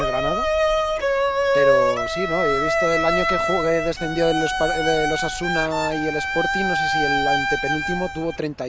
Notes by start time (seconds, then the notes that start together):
0.00 D#5
1.00 C#5
1.96 E5
3.96 F#5
5.42 G5
5.71 A5
5.91 G5